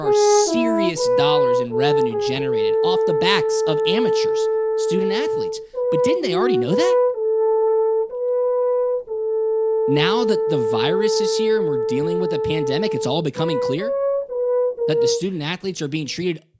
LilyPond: \new Staff \with { instrumentName = "horn" } { \time 4/4 \tempo 4 = 126 gis'4 e'4 b'4. a'8~ | a'8 gis'8 a'2.~ | a'1 | b'4 fis'4 b'4 a'4~ |
a'4 b'2 a'4~ | a'1~ | a'1 | b'4 cis''4 b'4 ais'4 | }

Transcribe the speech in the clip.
are serious dollars in revenue generated off the backs of amateurs, student athletes. But didn't they already know that? Now that the virus is here and we're dealing with a pandemic, it's all becoming clear that the student athletes are being treated